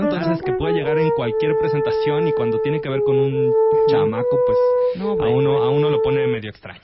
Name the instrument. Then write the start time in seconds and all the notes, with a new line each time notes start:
horn
0.00 D4
0.20 E4
0.42 F#4
0.61 G#4
0.84 A#4
1.22 A4
2.89 G#4
3.30 A4
4.13 B4
5.00 A4